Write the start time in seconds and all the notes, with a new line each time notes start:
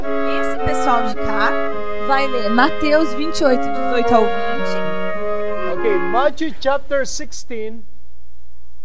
0.00 C#4 G#4 C#5 E5
0.55 C4 A4 D#5 F#5
1.12 C#4 G#4 C#5 E5
1.70 G#3 C5 D#5
3.43 C#4 C#5 F5
3.72 C4
4.00 A#3 A#4
4.31 G#3
4.56 F#3 D#5
5.13 G#3 G#4
5.46 C5
5.57 F#4
5.72 C#3 F4 G#4 C#5